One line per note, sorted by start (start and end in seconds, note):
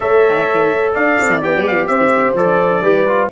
0.00 0.96 A3
0.00 1.41 A4
0.00 0.94 C#5
0.00 0.94 E5
0.94 1.19 D4
0.94 1.88 D5
0.94 1.41 F5
1.20 1.43 C4
1.41 1.88 B3
1.41 2.35 G4
1.41 1.66 G5
1.66 1.87 F5
1.87 2.34 C4
1.87 2.82 C5
1.87 2.34 E5
2.34 2.81 F3
2.34 2.83 A4
2.34 3.29 D5
2.81 3.28 G3
2.81 3.06 G4
2.81 3.29 B4
3.07 3.29 F4